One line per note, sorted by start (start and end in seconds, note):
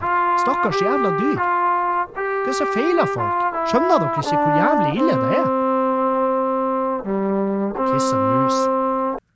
0.01 0.70 F4
0.70 1.37 G4
1.37 2.07 F4
2.16 3.18 G4
3.18 3.53 F4
3.53 4.24 E4
4.24 4.94 D4
4.95 7.04 C4
7.04 7.74 G3
7.76 9.18 C4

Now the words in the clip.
han. Stakkars jævla dyr. Hva er det som feiler folk? Skjønner dere ikke hvor jævlig ille det er? Kiss a mus.